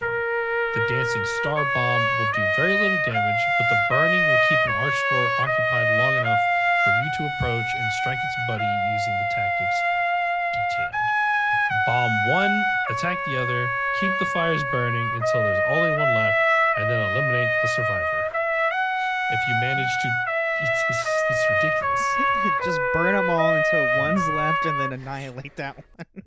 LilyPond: \new Staff \with { instrumentName = "trumpet" } { \time 4/4 \tempo 4 = 77 ais'2 cis''4 dis''4 | f''4 dis''4 cis''4 dis''4 | f''4 fis''2 f''4~ | f''2 gis''4 fis''4~ |
fis''8 cis''2. dis''8~ | dis''8 e''4 dis''2 e''8 | fis''2 e''4 dis''4 | cis''4 b'4 dis''4 cis''4 | }